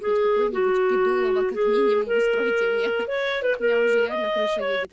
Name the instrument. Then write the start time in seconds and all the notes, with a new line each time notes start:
clarinet
0.00 G#4
0.52 F#4
1.52 G#4
2.06 A#4
3.07 C#5
3.42 B4
3.59 A#4
4.09 D#5
4.59 C#5